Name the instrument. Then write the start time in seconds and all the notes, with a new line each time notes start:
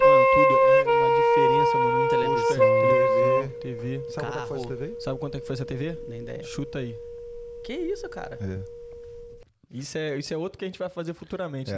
saxophone
0.00 C5
0.84 A#4
2.58 C5
3.43 A#4